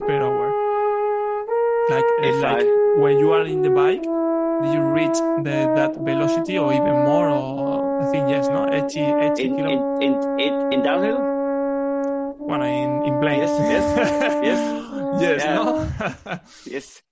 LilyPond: \new Staff \with { instrumentName = "horn" } { \time 4/4 \tempo 4 = 121 gis'2. ais'4~ | ais'4 gis'2 fis'4 | e'2. dis'4 | e'4 d'2 cis'4~ |
cis'2 d'4 cis'4~ | cis'1~ | cis'4 d'2.~ | d'2 cis'4 dis'4 | }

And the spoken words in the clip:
per hour. Like, uh, If like I- when you are in the bike, do you reach the that velocity or even more? Or I think yes, no, 80, 80 In, kilometers. in, in, in, in downhill? Well, in in plane. Yes, yes, yes, yes. No. yes.